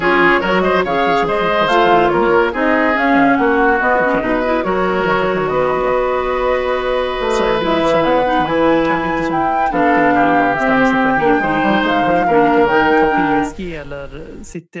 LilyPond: <<
  \new Staff \with { instrumentName = "flute" } { \time 4/4 \tempo 4 = 142 cis''4. dis''8 f''4 dis''4 | f''4 cis''4 dis''4 f''4 | fis''4 dis''2 cis''4~ | cis''4 dis''2.~ |
dis''2 e''4 fis''4 | gis''2 g''4 f''4~ | f''4 e''8 c''8 g''2 | f''2 g''2 | }
  \new Staff \with { instrumentName = "oboe" } { \time 4/4 gis'4 ais'8 c''8 cis''4 c''4~ | c''4 ais'4 gis'2 | fis'2 b'4 ais'4~ | ais'4 b'2.~ |
b'1~ | b'2. a'4 | g'2. c''4~ | c''4 ais'2. | }
  \new Staff \with { instrumentName = "clarinet" } { \time 4/4 f'4 fis'4 gis'2 | f'2 dis'4 cis'4~ | cis'4 b8 cis'8 dis'8 e'8 fis'4~ | fis'1~ |
fis'2 e'4. dis'8 | e'2. d'4~ | d'4 c'4. d'8 dis'4~ | dis'4 d'4 dis'4 d'4 | }
  \new Staff \with { instrumentName = "bassoon" } { \time 4/4 cis'4 fis4 cis4 gis4 | a4 ais4 c'4 cis'4 | ais4 b4 b,4 fis4~ | fis4 b2.~ |
b4 a4 gis8 e8 b4 | e2 e'4 b4~ | b4 c'4. ais8 gis8 g8 | gis8 f8 ais4 dis2 | }
>>